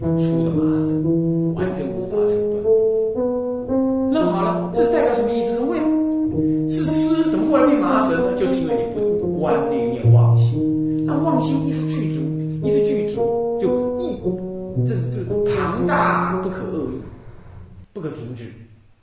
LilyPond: \new Staff \with { instrumentName = "tuba" } { \time 4/4 \tempo 4 = 114 e4 dis4 e4 fis4 | gis4 a4 b4 c'4 | f4 ais2 dis'4 | dis4 dis'4. d'8 c'8 b8 |
c'8 ais8 gis8 f8 ais4 ais,4 | dis1 | gis4 ais4 b4 fis4 | b,4 gis8 fis8 f4 fis4 | }